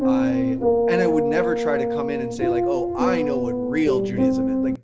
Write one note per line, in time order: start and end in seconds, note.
0.00 0.59 C4
0.61 2.39 A#3
2.41 2.98 F4
2.98 3.85 B3
3.85 4.15 G3
4.17 4.76 C4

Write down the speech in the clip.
I and I would never try to come in and say like, "Oh, I know what real Judaism is." Like,